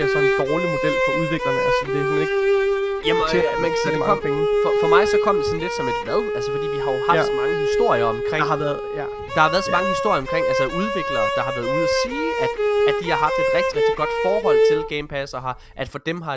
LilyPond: \new Staff \with { instrumentName = "violin" } { \time 4/4 \tempo 4 = 129 g'4 c''2 b'4 | g'2~ g'8 a'8 ais'4~ | ais'4 gis'2. | ais'4 gis'2.~ |
gis'1 | cis''2 c''4 cis''4~ | cis''4 c''4 ais'4 gis'4 | ais'8 c''4 a'8 ais'4 a'4 | }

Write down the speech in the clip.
er sådan en dårlig model for udviklerne, altså det er simpelthen ikke Jamen, øh, man kan sige, det kom, penge. for, for mig så kom det sådan lidt som et hvad, altså fordi vi har jo haft Ja. så mange historier omkring, Der har været, ja. der har været så Ja. mange historier omkring, altså udviklere, der har været ude at sige, at, at de har haft et rigtig, rigtig godt forhold til Game Pass, og har, at for dem har